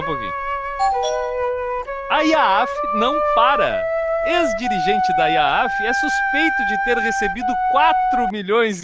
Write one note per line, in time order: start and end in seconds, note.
0.00 0.91 C#5
0.92 1.84 B4
1.86 2.74 C#5
2.74 3.67 D5
3.68 4.60 E5
4.61 5.50 F#5
5.50 7.35 G5
7.38 8.30 F#5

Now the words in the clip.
um pouquinho. A IAAF não para. Ex-dirigente da IAAF é suspeito de ter recebido 4 milhões